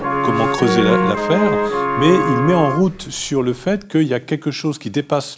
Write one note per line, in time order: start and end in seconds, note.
0.00 0.56 C#3
0.00 0.57 F4
0.00 1.13 C#5
0.06 0.59 G#4
0.57 1.13 F#3
0.57 0.85 F#4
0.57 1.14 A#4
0.88 1.15 F4
1.13 1.69 G#3
1.13 1.71 D#4
1.13 2.82 G#4
1.13 1.69 C5
1.69 2.82 C#3
1.69 2.84 F4
1.69 2.81 C#5